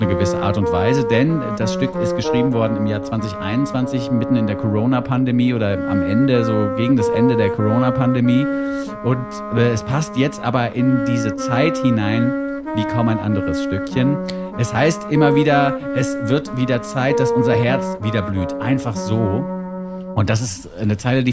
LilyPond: \new Staff \with { instrumentName = "bassoon" } { \time 4/4 \tempo 4 = 95 f4 ais4 gis8 fis8 f8 dis8 | cis4 gis4 cis2~ | cis4 cis'4 c'4 ais4 | c'4 cis'4 gis2~ |
gis4 cis'4 c'4 cis'4 | dis'4 cis'4 fis4 gis4 | ais8 c'8 cis'4 gis4 ais4 | fis8 gis8 cis4 fis2 | }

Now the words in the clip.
eine gewisse Art und Weise. Denn das Stück ist geschrieben worden im Jahr 2021, mitten in der Corona-Pandemie oder am Ende, so gegen das Ende der Corona-Pandemie. Und äh, es passt jetzt aber in diese Zeit hinein, wie kaum ein anderes Stückchen. Es heißt immer wieder, es wird wieder Zeit, dass unser Herz wieder blüht. Einfach so. Und das ist eine Zeile, die